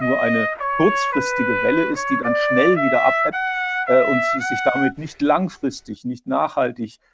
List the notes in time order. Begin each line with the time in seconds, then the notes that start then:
0.00 D#5
0.59 C#5
1.12 B4
1.95 C#5
2.23 D5
2.75 E5
3.31 F#5
3.86 E5
4.39 F#5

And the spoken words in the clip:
nur eine kurzfristige Welle ist, die dann schnell wieder abebbt, äh, und sie sich damit nicht langfristig, nicht nachhaltig